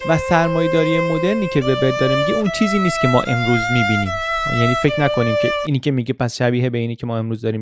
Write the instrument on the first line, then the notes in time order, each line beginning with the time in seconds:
violin
0.00 C5
1.61 D5
2.45 E5
3.25 F5
4.05 E5
4.87 D5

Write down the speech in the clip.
و سرمایهداری مدرنی که وبر داره میگه اون چیزی نیست که ما امروز می‌بینیم. یعنی فکر نکنیم که اینی که میگه پس شبیه به اینی که ما امروز داریم